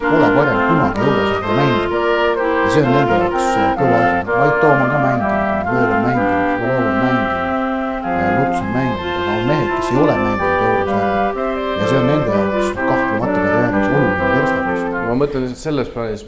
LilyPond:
<<
  \new Staff \with { instrumentName = "flute" } { \time 4/4 \tempo 4 = 127 ais'4 c''4 dis''2 | d''4 c''4 f''4 g''4 | f''4 d''2 e''4 | f''2 e''2~ |
e''4 f''4~ f''16 gis''8. a''4~ | a''2 g''4 f''4 | e''8 d''2~ d''8 c''4 | d''4 b'4 c''4 a'4 | }
  \new Staff \with { instrumentName = "oboe" } { \time 4/4 f'2 ais'4 c''4 | ais'4 g'4 c''8 ais'16 a'16 ais'4 | a'4 f'2 g'4 | f'4 g'2.~ |
g'4 gis'4 c''2~ | c''4 d''2 b'4 | c''2 b'4 g'4 | a'4 g'2~ g'8 f'8 | }
  \new Staff \with { instrumentName = "clarinet" } { \time 4/4 d'4 c'4 g'4 f'4~ | f'4 e'4 f'4. e'8 | c'4 ais2. | c'4 d'4 c'2~ |
c'2. f'4~ | f'2 g'2~ | g'4 a'4 g'8 f'8 e'4 | d'2 c'2 | }
  \new Staff \with { instrumentName = "bassoon" } { \time 4/4 ais4 a4 g4 a4 | ais2 a8 f8 c'4 | f4 ais4 gis4 g4 | a4 b4 c'2~ |
c'4 f2 f'4~ | f'8 e'8 d'8 c'8 b4 g4 | c'4 f4 g4 c4 | fis4 g8 f8 e4 f4 | }
>>